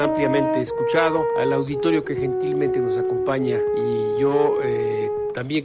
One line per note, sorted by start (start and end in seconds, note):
0.00 0.66 D#4
0.67 1.68 A#4
1.69 2.03 G#4
2.03 3.34 F#4
3.34 5.37 G#4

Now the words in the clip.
ampliamente escuchado al auditorio que gentilmente nos acompaña y yo eh, también